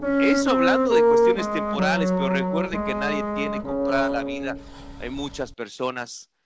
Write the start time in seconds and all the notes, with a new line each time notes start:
0.00 C#4
0.45 C4
0.88 A#3
1.36 G#3
1.77 F#3
2.72 G#3
3.62 C#3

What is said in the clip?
Eso hablando de cuestiones temporales, pero recuerde que nadie tiene comprada la vida. Hay muchas personas